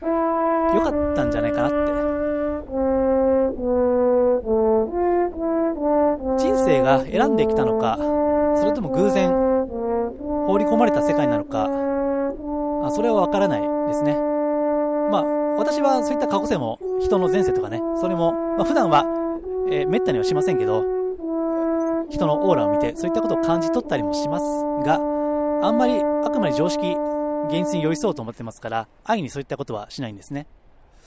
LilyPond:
\new Staff \with { instrumentName = "horn" } { \time 4/4 \tempo 4 = 68 e'4 d'2 c'4 | b4 a8 f'8 e'8 d'8 c'4 | a4 d'4 c'4 ais8 d'8~ | d'4 cis'4 d'2~ |
d'2. fis'4 | e'2 fis'2 | e'4 d'4 e'4 d'4~ | d'1 | }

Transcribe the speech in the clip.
良かったんじゃないかなって。人生が選んできたのか、それとも偶然、放り込まれた世界なのか、あそれはわからないですね。まあ、私はそういった過去世も人の前世とかね、それも、まあ、普段は、えー、滅多にはしませんけど、人のオーラを見て、そういったことを感じ取ったりもしますが、あんまりあくまで常識、現実に寄り添おうと思ってますから、安易にそういったことはしないんですね。